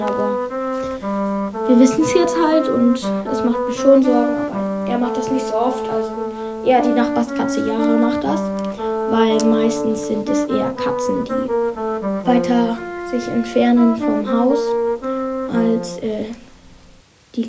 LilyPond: \new Staff \with { instrumentName = "bassoon" } { \time 4/4 \tempo 4 = 120 b4 c'4 g4 a4 | b4 c'4 g8 a8 b8 c'8 | d'4 g4 a2~ | a4. d'4 cis'4 d'8~ |
d'8 g4 a4 d4.~ | d8 d'8 c'8 b4 c'8 ais8 a8 | g8 f4 f'2 e'8 | d'8 c'8 ais4 c'4 f4 | }